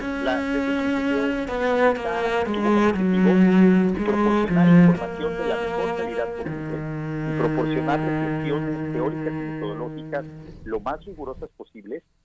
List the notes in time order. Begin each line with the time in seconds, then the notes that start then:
0.00 C#4
1.47 B3
1.95 A#3
2.46 G#3
2.94 F#3
3.97 G#3
4.49 F3
4.95 A#3
6.45 D#3